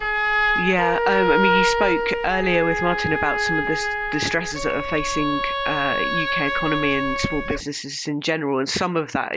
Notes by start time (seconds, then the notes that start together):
0.00 G#4
0.78 A#4
2.29 G#4
4.54 C#5